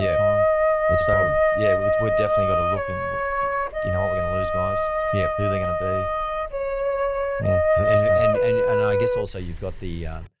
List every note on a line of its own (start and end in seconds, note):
0.00 2.76 D#5
2.76 3.68 C#5
3.72 6.49 D#5
6.50 7.41 C#5
7.41 8.34 D#5
8.34 9.26 B4